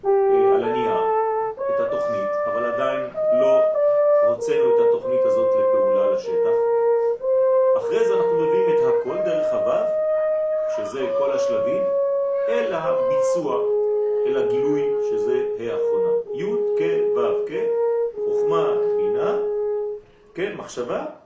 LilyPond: \new Staff \with { instrumentName = "horn" } { \time 4/4 \tempo 4 = 96 g'4 a'4. cis''8 d''4~ | d''4 dis''4 d''4 ais'4 | c''2 ais'4. c''8~ | c''8 ais'2 dis''4.~ |
dis''4. cis''2~ cis''8~ | cis''8 c''4 gis'2~ gis'8~ | gis'4 ais'4 gis'2 | ais'4 gis'2. | }